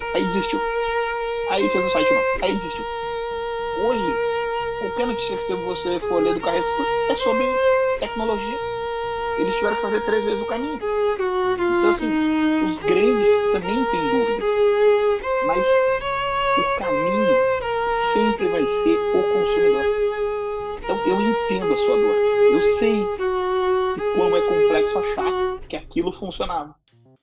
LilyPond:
\new Staff \with { instrumentName = "violin" } { \time 4/4 \tempo 4 = 75 ais'2 c''4 ais'4~ | ais'2.~ ais'8 gis'8 | ais'4 c''4 ais'2~ | ais'4. gis'8 fis'8 f'8 dis'4 |
gis'4 ais'4 gis'4 c''4 | cis''4 c''4 ais'4 gis'4~ | gis'2 ais'4 gis'4~ | gis'4 fis'4 gis'4. fis'8 | }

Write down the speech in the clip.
Aí desistiu. Aí fez o site novo. Aí desistiu. Hoje, qualquer notícia que você for ler do Carrefour é sobre tecnologia. Eles tiveram que fazer três vezes o caminho. Então, assim, os grandes também têm dúvidas. Mas o caminho sempre vai ser o consumidor. Então, eu entendo a sua dor. Eu sei o quão é complexo achar que aquilo funcionava.